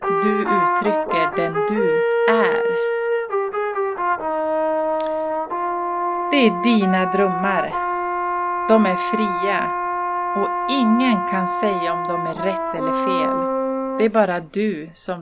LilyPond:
\new Staff \with { instrumentName = "trombone" } { \time 4/4 \tempo 4 = 136 g'4 f'4 dis'8 f'8 g'8 gis'8 | ais'2.~ ais'8 g'8 | gis'8 g'8 f'8 dis'2~ dis'8~ | dis'8 f'2. fis'8~ |
fis'4. f'2~ f'8~ | f'1~ | f'1 | e'4 c'2. | }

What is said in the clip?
du uttrycker den du är. Det är dina drömmar. De är fria och ingen kan säga om de är rätt eller fel. Det är bara du som